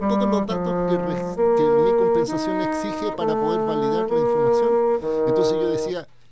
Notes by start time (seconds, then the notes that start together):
0.00 G3
0.48 F3
1.36 A#3
2.26 D#4
3.18 A3
4.08 A#3
5.00 D#3